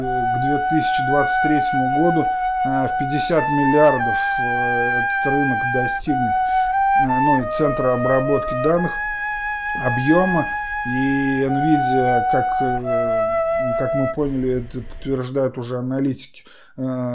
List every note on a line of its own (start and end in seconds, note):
0.00 3.36 F#5
3.36 3.98 A5
3.98 6.01 G5
6.06 6.72 F#5
6.72 7.06 G5
7.08 7.38 A5
7.38 8.73 D#5
8.75 11.45 G#5
11.46 12.81 F#5
12.82 14.17 E5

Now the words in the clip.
к 2023 году э, в 50 миллиардов э, этот рынок достигнет. Э, ну и центра обработки данных объема. И Nvidia, как, как мы поняли, это подтверждают уже аналитики,